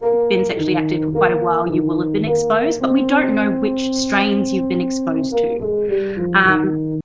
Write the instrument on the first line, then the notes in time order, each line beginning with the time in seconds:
tuba
0.01 A#3
0.56 D#3
1.14 A#3
1.69 D#3
2.26 A#3
2.80 C4
5.31 A#3
5.60 G#3
5.88 G3
6.16 F3
6.45 D#3